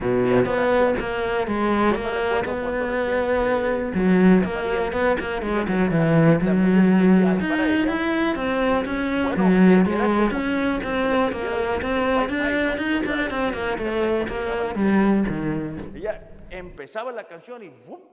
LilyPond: \new Staff \with { instrumentName = "cello" } { \time 4/4 \tempo 4 = 122 b,4 b4 ais4 gis4 | ais4 b2. | fis4 ais4 b8 ais8 gis8 fis8 | e4 fis2 dis'4 |
e'4 c'4 cis'4 fis4 | gis4 cis'4 c'4 ais4 | c'4 d'4 dis'8 d'8 c'8 ais8 | a4 ais4 g4 dis4 | }